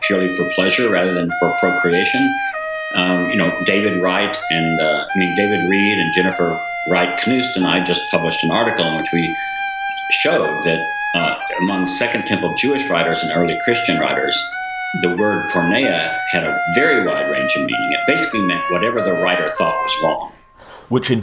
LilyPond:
\new Staff \with { instrumentName = "trumpet" } { \time 4/4 \tempo 4 = 95 dis''2 f''4 g''4 | dis''2. f''4 | g''4 gis''4 f''2 | gis''2 g''2~ |
g''8 gis''4~ gis''16 f''16 g''16 ais''16 gis''4.~ | gis''8 f''2~ f''8 fis''4 | gis''4 fis''4 f''4 dis''4 | f''4 cis''4 dis''4 c''4 | }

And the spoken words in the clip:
purely for pleasure rather than for procreation. Um, you know, David Wright and uh, I mean David Reed and Jennifer Wright Knust and I just published an article in which we showed that uh, among Second Temple Jewish writers and early Christian writers, the word porneia had a very wide range of meaning. It basically meant whatever the writer thought was wrong. Which in